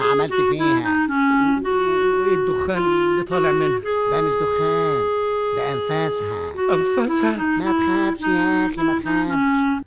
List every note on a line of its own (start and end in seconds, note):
0.00 0.27 G#4
0.28 0.56 F#4
0.56 0.82 E4
0.82 1.07 D#4
1.07 1.61 C#4
1.61 2.70 F#4
2.72 3.27 F4
3.27 3.82 F#4
3.82 6.54 G#4
6.54 7.05 F#4
7.05 7.32 E4
7.35 7.61 D#4
7.61 8.16 E4
8.19 8.73 D#4
8.73 9.01 E4
9.02 9.26 D#4
9.26 9.80 C#4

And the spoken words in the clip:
عملت فيها. وإيه الدخان اللي طالع منها؟ ده مش دخان ده أنفاسها. أنفاسها؟ ما تخافش يا أخي ما تخافش.